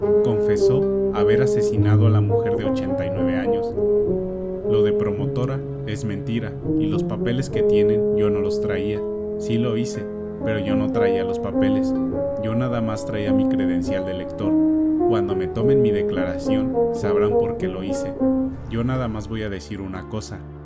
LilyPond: \new Staff \with { instrumentName = "tuba" } { \time 4/4 \tempo 4 = 104 gis4 g4 gis4 gis,4 | ais8 c'8 cis'8 c'8 ais8 gis8 fis4 | gis4 cis2~ cis8 dis8 | f8 fis8 gis2.~ |
gis2 cis'8 c'8 ais4 | c'4 cis'2 c'4 | cis'4 dis'4 f'8 fis'8 gis4 | cis'8 c'8 ais8 gis8 ais8 fis8 cis'8 c'8 | }